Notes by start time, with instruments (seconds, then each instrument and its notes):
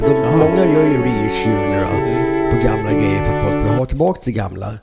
0.00 tuba A3, viola C#4, horn E4, flute A4
0.50 tuba G#3
0.94 tuba F#3, horn F#4
1.42 viola D4
1.88 tuba C#3, viola E4, horn G4
2.86 tuba D3, viola D4, horn F#4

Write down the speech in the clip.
De, Jaha. många gör ju reissue nu då, Mm. på gamla grejer för att folk vill ha tillbaka det gamla.